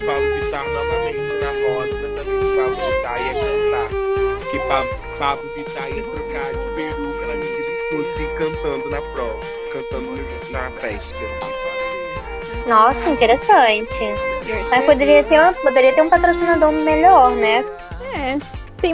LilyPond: \new Staff \with { instrumentName = "violin" } { \time 4/4 \tempo 4 = 108 gis'4 ais'4 gis'2 | g'4 c''8 ais'8 gis'4 g'4 | c''4 ais'2.~ | ais'1~ |
ais'1 | c''2 ais'2~ | ais'4 c''4 ais'4 gis'8 ais'8 | c''4 f'4 ais'4 gis'4 | }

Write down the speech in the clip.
Pablo Vittar novamente na roda pra saber se Pablo Vittar ia cantar. Porque Pablo, Pablo Vittar ia trocar de peruca na medida que fosse cantando na prova, cantando na festa. Nossa, interessante. Mas poderia ter, uma, poderia ter um patrocinador melhor, né? É. Tem